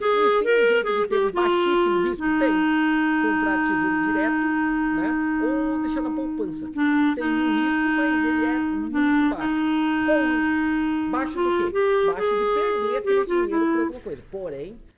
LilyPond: \new Staff \with { instrumentName = "clarinet" } { \time 4/4 \tempo 4 = 138 gis'4 ais'4 gis'8 g'8 f'4~ | f'4 dis'2.~ | dis'1~ | dis'2.~ dis'8 d'8~ |
d'8 dis'2.~ dis'8~ | dis'8 d'4 dis'2~ dis'8~ | dis'2 f'4 g'4 | gis'2 g'8 f'8 e'4 | }